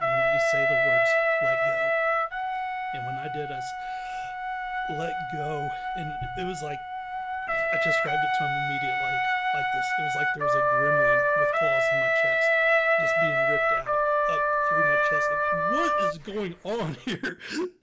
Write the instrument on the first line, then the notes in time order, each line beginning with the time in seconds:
trumpet
0.00 E5
2.30 F#5
7.47 E5
8.07 F#5
10.40 D5
11.53 E5
13.86 D5